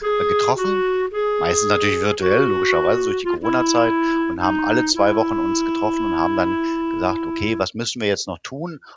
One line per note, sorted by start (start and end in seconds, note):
0.01 0.55 G#4
0.55 1.09 F#4
1.10 2.19 G#4
2.19 3.23 F#4
3.23 3.37 F4
3.41 4.37 E4
4.37 4.91 D#4
4.93 7.64 E4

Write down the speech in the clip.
äh, getroffen meistens natürlich virtuell, logischerweise durch die Corona-Zeit und haben alle zwei Wochen uns getroffen und haben dann gesagt, okay, was müssen wir jetzt noch tun,